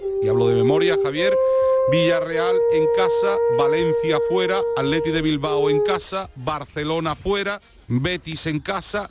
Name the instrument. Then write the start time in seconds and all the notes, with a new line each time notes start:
horn
0.00 G4
1.15 C5
2.30 A#4
5.44 G#4